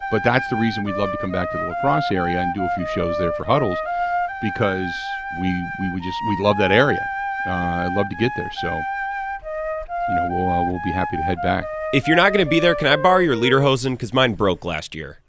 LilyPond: \new Staff \with { instrumentName = "flute" } { \time 4/4 \tempo 4 = 140 g''2 d''4 dis''4 | f''4 g''4 f''8 dis''8 d''4 | dis''4 f''4 g''2~ | g''2 ais''4 gis''4 |
g''2. gis''4 | g''2 dis''4 f''4 | g''4 gis''4 g''8 f''8 dis''4 | f''8 dis''8 d''4 c''4 ais'4 | }